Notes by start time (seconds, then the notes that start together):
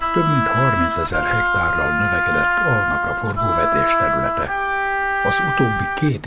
0.00 E4
1.12 F4
3.34 E4
4.46 G4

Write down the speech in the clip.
több mint 30 ezer hektárral növekedett a napraforgó vetés területe. Az utóbbi két